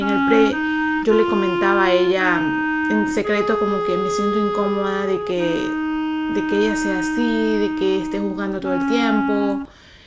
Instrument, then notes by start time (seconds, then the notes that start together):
clarinet
0.00 C#4
0.51 D#4
1.07 F4
2.15 D#4
3.21 G#4
5.36 D#4
8.61 C#4